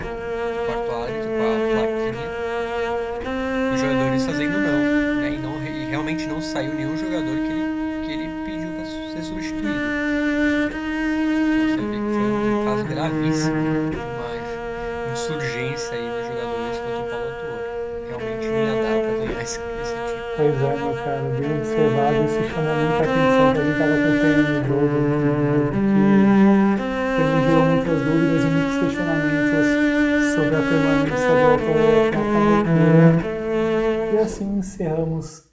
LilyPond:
\new Staff \with { instrumentName = "cello" } { \time 4/4 \tempo 4 = 56 ais4 a4 ais4 c'4 | d'4 dis'2.~ | dis'4 d'4 dis'4 gis4 | dis4 ais2.~ |
ais4 a4 ais2 | a4 ais8 c'8 d'4 d4 | g4 c'4 cis'4 d'4~ | d'8 cis'8 b8 a8 gis8 e8 a4 | }